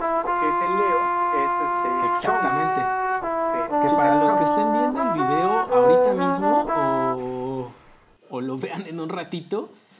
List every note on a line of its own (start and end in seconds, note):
0.00 0.25 E4
0.26 2.23 F4
2.25 3.22 F#4
3.22 3.70 E4
3.70 4.92 D4
4.96 5.18 E4
5.18 5.67 F#4
5.67 6.16 B3
6.16 6.40 C#4
6.40 6.64 D4
6.68 7.17 E4